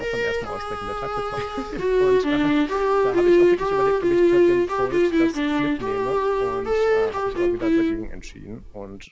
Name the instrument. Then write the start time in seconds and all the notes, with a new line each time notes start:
viola
0.00 A#4
0.44 G#4
1.79 F#4
2.23 D4
2.68 G4
3.13 F4
3.58 G4
4.01 F4
4.68 G4
4.91 F4
5.11 E4
5.34 D4
5.80 G4
6.65 A4
7.13 G4
7.35 F4
7.60 E4